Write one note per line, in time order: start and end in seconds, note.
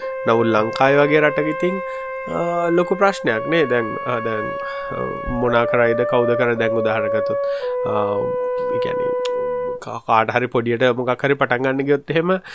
0.00 3.26 C5
3.26 5.44 C#5
5.45 6.54 D5
6.55 7.60 C#5
7.60 9.78 B4